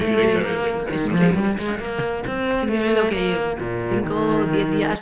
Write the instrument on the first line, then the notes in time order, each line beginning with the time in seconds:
cello
0.00 A3
0.41 A#3
0.90 D#3
1.12 F3
1.34 G3
1.58 G#3
1.79 A#3
2.26 C4
2.68 A3
3.12 A#3
3.59 A#2
4.03 D#3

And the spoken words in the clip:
es directamente. Increíble, es increíble. es increíble lo que 5 o 10 días